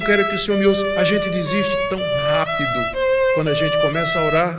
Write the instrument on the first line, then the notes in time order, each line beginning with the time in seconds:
violin
0.00 E5
0.49 D5
1.45 C#5
1.97 D5
2.45 E5
2.93 C5
3.46 D5
3.93 E5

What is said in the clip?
quero que o Senhor me ouça. A gente desiste tão rápido. Quando a gente começa a orar,